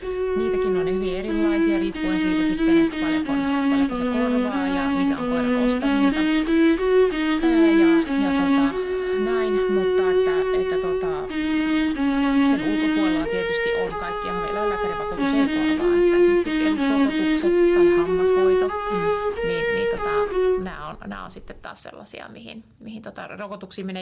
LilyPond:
\new Staff \with { instrumentName = "viola" } { \time 4/4 \tempo 4 = 93 fis'2 e'4 dis'4 | e'8 dis'8 cis'4 b4 cis'4 | b4 cis'8 dis'8 e'8 fis'8 dis'8 e'8~ | e'8 cis'4 fis'2~ fis'8~ |
fis'4. dis'4 cis'4 dis'8~ | dis'8 ais'4 gis'2 cis'8 | dis'8 f'4 dis'8 cis'8 dis'8 f'4 | fis'4 gis'4 ais'4 gis'8 fis'8 | }